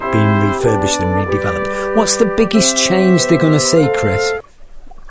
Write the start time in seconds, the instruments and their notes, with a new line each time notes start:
0.00 tuba C4, trombone E4, horn G4, trumpet C5
0.62 tuba B3, trombone D4, trumpet D5
0.98 horn A4
1.25 tuba G3, trombone G4, horn B4
2.52 tuba C4, horn C5, trumpet E5
3.14 tuba B3
3.76 tuba A3, trombone A4, trumpet F5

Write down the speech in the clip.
being refurbished and redeveloped, what's the biggest change they're going to see, Chris?